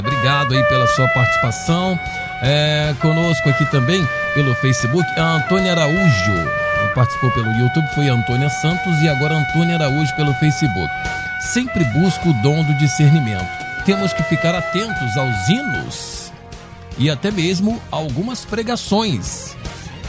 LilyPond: \new Staff \with { instrumentName = "trumpet" } { \time 4/4 \tempo 4 = 121 cis''4 d''4 e''4 fis''4~ | fis''2 e''4. d''8~ | d''2 fis''4 e''4~ | e''4 d''4 cis''4 fis''4~ |
fis''1~ | fis''2.~ fis''8 e''8 | fis''1 | e''2 fis''2 | }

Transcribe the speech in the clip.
Obrigado aí pela sua participação. É, conosco aqui também pelo Facebook, a Antônia Araújo. Quem participou pelo YouTube foi a Antônia Santos e agora Antônia Araújo pelo Facebook. Sempre busco o dom do discernimento. Temos que ficar atentos aos hinos e até mesmo algumas pregações